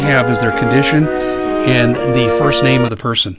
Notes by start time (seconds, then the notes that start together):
0.00 G#3 B3 G#4 F5
0.50 A#3 C#4
0.99 B3 D#4 F#4 D#5
1.45 G#3
1.94 A#3 F4 D5
2.46 A#4